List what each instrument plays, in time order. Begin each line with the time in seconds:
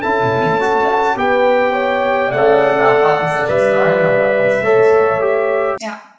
0.00 tuba C#4, trombone E4, horn A4, trumpet A5
0.60 trombone F#4
1.16 tuba B3, trombone G4, horn B4, trumpet G5
1.72 horn C#5
2.29 tuba A3, horn D5, trumpet F#5
2.37 trombone A4
3.48 tuba G3, trombone B4, trumpet E5
4.61 tuba A3, trombone A4, horn C#5
5.20 trombone G4